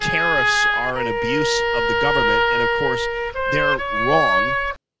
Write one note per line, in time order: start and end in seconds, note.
0.00 0.93 G#4
0.95 3.33 A#4
3.34 3.78 C5
3.78 4.73 C#5